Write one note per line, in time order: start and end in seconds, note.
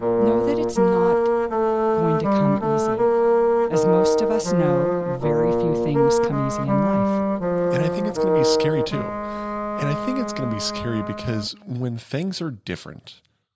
0.00 0.71 A#2
0.75 1.49 A#3
1.49 2.22 A3
2.22 2.59 G3
2.60 2.96 A3
2.96 3.69 A#3
3.69 4.43 D#3
4.44 5.18 F3
5.20 5.93 A#2
5.93 6.30 A#3
6.30 6.66 G#3
6.66 7.39 G3
7.39 8.13 F3
8.13 8.88 D#3
8.90 11.47 G#3